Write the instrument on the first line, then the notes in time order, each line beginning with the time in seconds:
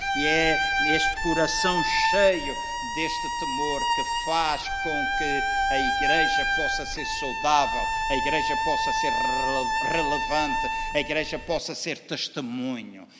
violin
0.00 G5
1.15 A5
2.32 A#5
4.64 G5
6.97 A5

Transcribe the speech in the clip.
E é este coração cheio deste temor que faz com que a igreja possa ser saudável, a igreja possa ser relevante, a igreja possa ser testemunho.